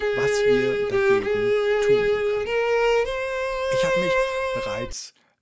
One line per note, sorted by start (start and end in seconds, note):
0.00 0.91 G#4
0.91 1.21 G4
1.23 2.45 G#4
2.45 3.05 A#4
3.05 4.89 C5